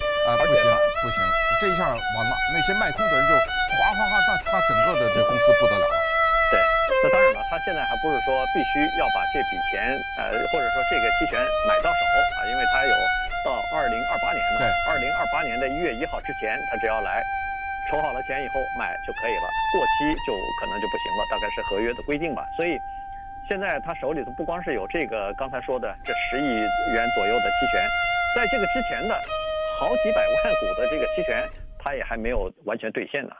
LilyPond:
\new Staff \with { instrumentName = "violin" } { \time 4/4 \tempo 4 = 61 d''4 e''4 fis''4 e''8 fis''16 g''16 | fis''8 e''8 d''4 e''4 c''8 g''8~ | g''2~ g''8 f''4 dis''8 | f''8 fis''4 f''2~ f''8~ |
f''8 g''2. a''8~ | a''8 ais''2 g''4.~ | g''2~ g''8 f''4.~ | f''4.~ f''16 dis''2~ dis''16 | }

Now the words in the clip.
啊，不行不行，这一下完了，那些卖空的人就哗哗哗，那他整个的这个公司不得了了。对。那当然了，他现在还不是说必须要把这笔钱，呃，或者说这个期权买到手啊，因为他有到二零二八年的，嘛，二零二八年的一月一号之前，他只要来筹好了钱以后买就可以了，过期就可能就不行了，大概是合约的规定吧。所以现在他手里头不光是有这个刚才说的这十亿元左右的期权，在这个之前的好几百万股的这个期权，它也还没有完全兑现呢。